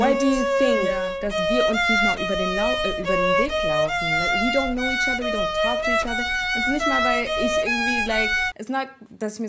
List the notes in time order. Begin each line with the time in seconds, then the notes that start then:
0.00 C#5
1.30 D#5
1.73 F5
2.17 D#5
3.05 C#5
3.49 D#5
3.87 F5
4.77 F#5
5.21 D#5
5.82 E5
6.07 F#5
6.79 E5
7.26 D#5
7.65 G#5
8.10 F#5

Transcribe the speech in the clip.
why do you think, ja. dass wir uns nicht mal über den, Lau äh, über den Weg laufen? Like, we don't know each other, we don't talk to each other. Und es ist nicht mal, weil ich irgendwie, like, es ist not, dass ich mir